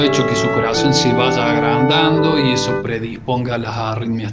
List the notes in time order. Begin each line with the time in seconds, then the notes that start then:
0.00 G3 C#4 A4 E5
0.34 F#3
0.72 E3 D4 F#5
1.07 G4
1.42 D3 A4
2.11 G3 B4
2.51 G4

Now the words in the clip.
ha hecho que su corazón se vaya agrandando y eso predisponga a las arritmias